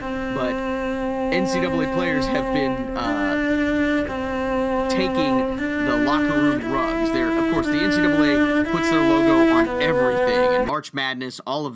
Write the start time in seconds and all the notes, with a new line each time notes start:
0.00 C4
3.04 D4
4.07 C4
5.58 D4
6.61 E4
7.63 D4
8.65 E4
9.65 B3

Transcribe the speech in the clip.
But NCAA players have been, uh, taking the locker room rugs. There, of course, the NCAA puts their logo on everything, and March Madness, all of